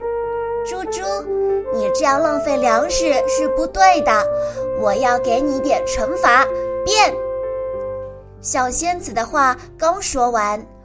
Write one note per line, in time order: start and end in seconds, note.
0.00 0.82 A#4
0.84 1.02 A4
1.02 1.23 D5
1.25 1.64 G4
1.64 2.05 C5
2.07 2.49 E5
2.49 2.87 D5
2.87 3.70 C5
3.74 4.55 D5
4.55 8.27 C5